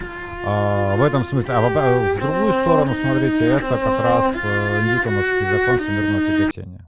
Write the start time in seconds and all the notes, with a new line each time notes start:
0.00 F4
1.45 G4
2.20 C4
2.87 D#4
3.61 C4
4.33 F4
5.06 F#4
5.78 D#4